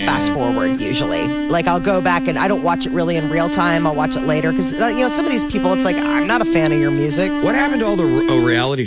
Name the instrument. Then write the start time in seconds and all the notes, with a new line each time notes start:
viola
0.00 D4
0.38 C4
0.78 D4
1.58 C4
3.14 D4
3.93 C4
4.72 D4
5.52 C4
5.88 D4
6.29 E4
7.10 D4
7.84 E4